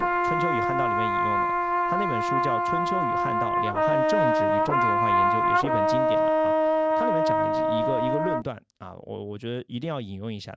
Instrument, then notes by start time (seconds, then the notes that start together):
trombone
0.00 F4
3.75 D#4
4.70 F4
5.64 D#4